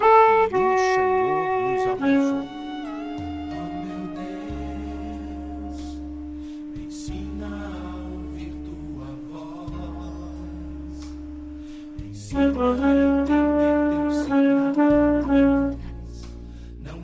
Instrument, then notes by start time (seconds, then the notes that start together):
saxophone
0.00 A4
0.49 F#4
1.98 C#4
2.43 D4
12.30 C#4
12.55 B3
12.78 C#4
13.27 D4
14.27 C#4
14.75 D4
15.25 C#4